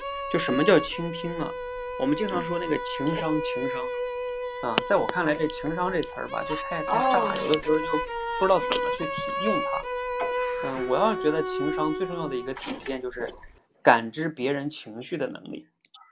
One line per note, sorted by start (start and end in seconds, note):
0.00 0.90 C#5
0.91 6.28 B4
6.28 7.62 C#5
7.64 8.07 B4
8.07 8.52 A#4
8.54 8.98 B4
8.98 9.83 C#5
9.83 10.72 B4
10.77 12.56 F#4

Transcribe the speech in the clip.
就什么叫倾听啊？我们经常说那个情商，情商。啊，在我看来这情商这词儿吧，就太太炸，有的时候就不知道怎么去体用它。嗯，我要觉得情商最重要的一个体现就是感知别人情绪的能力。